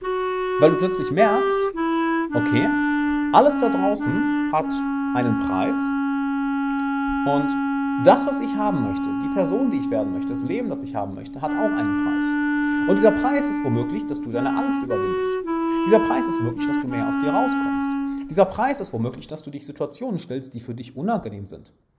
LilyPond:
\new Staff \with { instrumentName = "clarinet" } { \time 4/4 \tempo 4 = 105 fis'2 g'4 e'4 | d'2 cis'4 d'4 | cis'1~ | cis'1~ |
cis'1 | d'1~ | d'4 cis'4 fis'4 e'4~ | e'4 d'8 cis'2~ cis'8 | }